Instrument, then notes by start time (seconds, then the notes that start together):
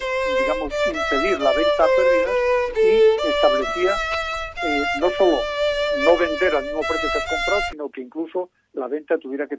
violin
0.00 C5
0.70 D5
0.93 E5
1.39 D5
1.80 C5
2.25 B4
2.74 A4
3.18 D5
3.62 E5
4.56 F5
5.00 D5
6.81 E5
7.25 F5